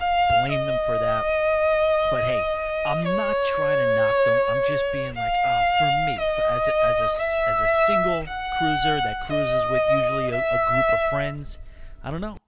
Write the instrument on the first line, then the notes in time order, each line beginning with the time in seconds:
violin
0.00 F5
0.49 D#5
3.05 C#5
5.15 F5
6.18 D#5
7.18 E5
8.26 F#5
9.29 D#5
10.31 E5